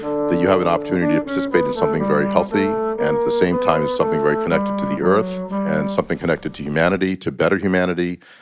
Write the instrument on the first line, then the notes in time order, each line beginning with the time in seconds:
bassoon
0.00 D3
0.99 D4
1.25 C#4
1.50 B3
1.74 A3
1.97 G3
2.50 A3
2.96 A#3
3.50 B3
3.98 A3
4.50 G3
5.01 F#3
5.49 G3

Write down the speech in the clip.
that you have an opportunity to participate in something very healthy and at the same time something very connected to the earth and something connected to humanity, to better humanity,